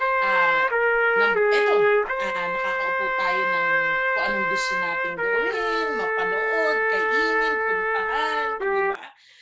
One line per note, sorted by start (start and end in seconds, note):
0.00 0.69 C5
0.71 1.35 A#4
1.35 2.04 G#4
2.08 5.17 C5
5.17 5.52 A#4
5.52 8.60 A4
8.60 8.95 G4